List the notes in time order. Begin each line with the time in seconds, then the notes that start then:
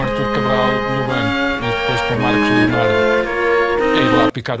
0.00 G#3 G#4 C5 D#5
1.08 C#4 C#5 F5
1.58 A#3 A#4 G5
2.13 G#3 D#4
2.19 G#5
2.70 A3 F4 C5 F5
3.23 A#3 A#4 C#5
3.79 C4 D#4 D#5
4.09 A4